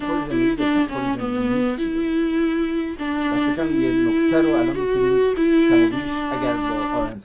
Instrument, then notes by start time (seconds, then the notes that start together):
viola
0.00 D4
0.31 E4
0.58 D4
0.88 C#4
1.19 B3
1.78 E4
2.98 D4
3.57 E4
4.74 F#4
5.36 E4
5.91 D4